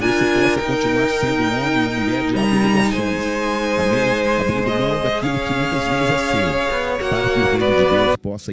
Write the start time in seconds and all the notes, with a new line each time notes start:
0.00 D4 F4 A#4 G#5
0.56 D#4 G5
2.33 G3 A#5
2.91 G#3 C5 G#5
4.66 G#4 D#5
5.22 C#4 C#5 F5
6.70 B3
6.99 A#3 F#4 F#5
7.59 B3 B4 D5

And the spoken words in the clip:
você possa continuar sendo um homem, uma mulher de abnegações. Amém? Abrindo mão daquilo que muitas vezes é seu, para que o reino de Deus possa